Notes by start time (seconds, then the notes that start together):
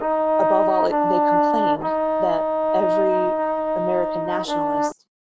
0.00 D#4
0.90 D4
1.82 D#4
4.47 D4